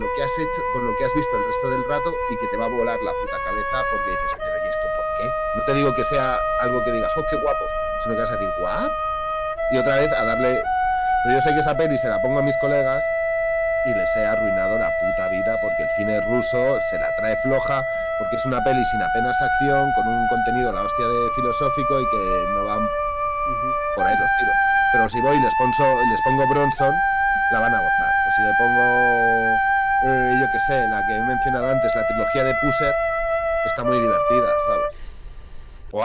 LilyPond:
\new Staff \with { instrumentName = "flute" } { \time 4/4 \tempo 4 = 55 b'2. cis''4 | dis''1~ | dis''8. e''4 fis''4 e''4~ e''16~ | e''1~ |
e''4 fis''2 d''4~ | d''2 g''4 a''4~ | a''8 g''2.~ g''8~ | g''4 e''2 d''4 | }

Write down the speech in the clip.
lo que has hecho, con lo que has visto el resto del rato y que te va a volar la puta cabeza porque dices, pero ¿y esto por qué? No te digo que sea algo que digas, oh, qué guapo, sino que vas a decir, ¿what? Y otra vez a darle... Pero yo sé que esa peli se la pongo a mis colegas y les he arruinado la puta vida porque el cine ruso se la trae floja, porque es una peli sin apenas acción, con un contenido la hostia de filosófico y que no van por ahí los tiros. Pero si voy y les, ponso- les pongo Bronson, la van a gozar. O si le pongo, eh, yo qué sé, la que he mencionado antes, la trilogía de Pusser, está muy divertida, ¿sabes? O